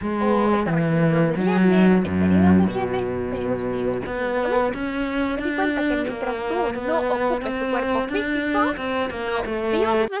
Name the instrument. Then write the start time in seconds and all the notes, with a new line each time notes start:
cello
0.01 G#3
0.66 E3
1.36 F#3
2.04 F#2
2.66 B2
4.05 B3
4.73 C#4
5.38 D4
6.07 A#3
6.74 B3
7.41 C4
8.09 D4
8.76 C4
9.09 A#3
9.45 A3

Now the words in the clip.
o estas reacciones de dónde vienen, esta herida de dónde viene, pero sigo haciendo lo mismo. Y me di cuenta que mientras tú no ocupes tu cuerpo físico, no vivas esas